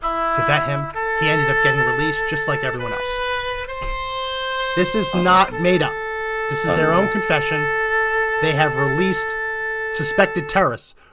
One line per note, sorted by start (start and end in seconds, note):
0.02 0.94 E4
0.94 2.78 A4
2.78 3.67 B4
3.67 5.51 C5
5.51 10.59 A4